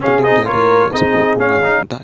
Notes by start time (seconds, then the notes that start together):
0.00 C#4 G#4 F5
0.23 C4 D#4 D#5
0.43 A#3 F4 A#4 C#5
0.90 C4 D#4 G#4 D#5
1.38 C#4 F5
1.63 D#4